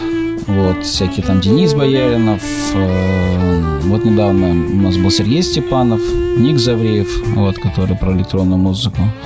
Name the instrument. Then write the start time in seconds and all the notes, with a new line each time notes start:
viola
0.00 E4
0.47 D4
0.95 C#4
1.21 B3
1.45 A3
1.92 D4
2.14 E4
2.40 D4
2.88 B4
3.38 A4
3.62 G4
3.82 F4
4.80 E4
5.27 F4